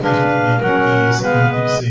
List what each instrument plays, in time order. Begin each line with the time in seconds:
0.00 double bass G#3, saxophone D4, clarinet B4 F5
0.57 double bass F#3, clarinet A#4 F#5
0.64 saxophone C#4
1.19 double bass G#3, saxophone B3, clarinet B4 F5
1.52 clarinet D#5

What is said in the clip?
que a gente vive, que esse tema tem que ser